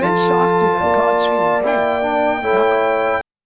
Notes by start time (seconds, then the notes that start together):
0.00 F3 F4 A4 A5
0.80 A#3 D5
1.63 E4 G5
2.02 D4
2.41 A3 E4 C#5